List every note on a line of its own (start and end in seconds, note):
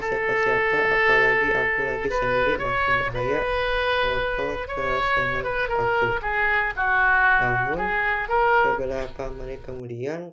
0.00 2.07 A4
2.10 2.58 B4
2.58 3.10 C#5
3.13 4.67 B4
4.67 5.44 C#5
5.44 5.68 B4
5.68 6.20 A#4
6.21 6.73 G#4
6.76 7.76 F#4
7.76 8.28 G#4
8.28 8.80 A#4